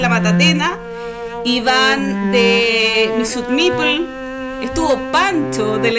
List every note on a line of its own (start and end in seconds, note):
0.00 0.63 F3
0.65 1.64 A#3
1.64 1.97 A3
1.97 2.63 G3
2.64 3.30 A3
3.30 3.95 B3
3.95 5.27 C4
5.28 5.93 C3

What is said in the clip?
La Matatena, Iván de Misut Meeple, estuvo Pancho del